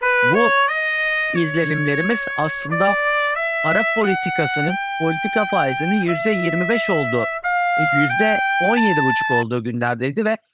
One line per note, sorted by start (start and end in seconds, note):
0.01 0.34 B4
0.34 0.67 C#5
0.67 1.34 D#5
1.34 2.69 C#5
2.70 3.35 D5
3.35 4.03 E5
4.03 4.69 F#5
4.69 6.04 G5
6.07 7.42 E5
7.43 8.09 F5
8.09 8.76 G5
8.76 9.43 A5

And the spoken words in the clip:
bu izlenimlerimiz aslında para politikasının politika faizinin %25 olduğu, %17,5 e, olduğu günlerdeydi ve